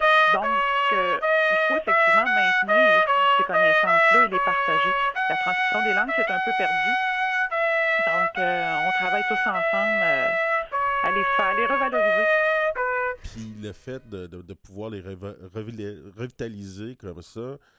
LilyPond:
\new Staff \with { instrumentName = "trumpet" } { \time 4/4 \tempo 4 = 146 dis''4 cis''2 dis''4~ | dis''8 e''4 fis''4 dis''4 cis''8~ | cis''8 dis''4 e''4 cis''4.~ | cis''8 fis''2~ fis''16 e''8 fis''8.~ |
fis''2~ fis''16 e''4.~ e''16~ | e''16 fis''2. e''8.~ | e''2 cis''2~ | cis''4 dis''2 b'4 | }